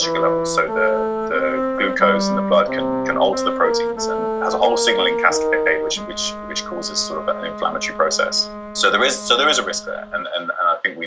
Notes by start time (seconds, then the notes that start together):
0.00 E3
0.66 A3
1.32 C4
1.98 G3
2.65 C3
3.31 C4
3.61 A#3
3.95 A3
4.60 A#3
5.27 D#3
5.95 G#3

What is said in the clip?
sugar levels. So the the glucose in the blood can can alter the proteins and has a whole signaling cascade which which which causes sort of an inflammatory process. So there is so there is a risk there, and and, and I think we